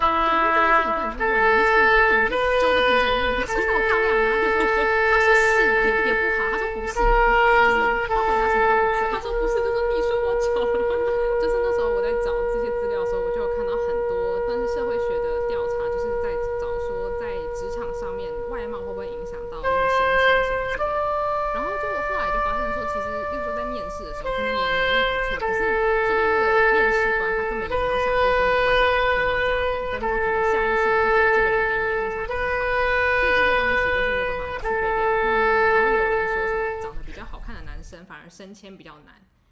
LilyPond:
\new Staff \with { instrumentName = "oboe" } { \time 4/4 \tempo 4 = 52 e'4 a'4 b'4 a'4~ | a'2 ais'4 a'4 | ais'1~ | ais'1~ |
ais'4 c''4 d''2~ | d''4 c''4 a'2 | b'2 a'2 | b'2 a'2 | }